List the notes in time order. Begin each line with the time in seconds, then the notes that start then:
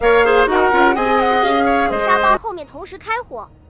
0.00 A#3 A#4 C#5 F5
0.24 G#4 C5
0.46 D#4 F#4 A#4 F#5
0.71 C#4 F4
0.94 C4 G#4 D#5 G#5
1.19 F#5
1.43 C#4 F5
1.64 C#5
1.90 G#3 C5 D#5
2.28 F#4